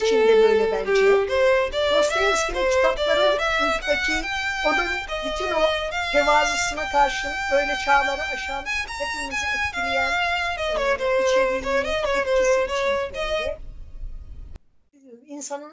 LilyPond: \new Staff \with { instrumentName = "violin" } { \time 4/4 \tempo 4 = 142 a'2 g'4 c''4 | d''4 e''4 c''4 d''4 | e''4 fis''4 g''2 | dis''2 f''2 |
g''1~ | g''8 gis''8 ais''4 gis''4 f''4~ | f''4 dis''8 cis''8 c''4. cis''8 | dis''8 cis''8 c''4 cis''4 dis''4 | }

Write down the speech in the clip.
için de böyle bence. Dostoyevski'nin kitaplarındaki onun bütün o tevazusuna karşın böyle çağları aşan, hepimizi etkileyen e, içeriği, etkisi için öyle. İnsanın